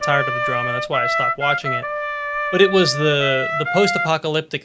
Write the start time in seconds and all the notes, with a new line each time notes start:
0.00 D5
0.92 E5
1.40 F5
1.64 E5
1.82 D5
3.19 E5
3.65 F5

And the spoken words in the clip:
tired of the drama. and That's why I stopped watching it. But it was the the post apocalyptic